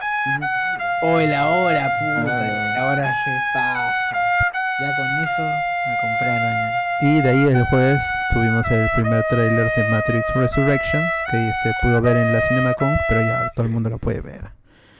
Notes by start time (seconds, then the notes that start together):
0.00 G#5
0.41 F#5
0.78 F5
2.26 F#5
3.02 G#5
3.75 F#5
4.13 F5
4.53 F#5
5.25 F5
7.53 F#5
8.64 E5
9.03 D#5
10.51 E5
11.25 F#5
12.03 D#5
12.78 E5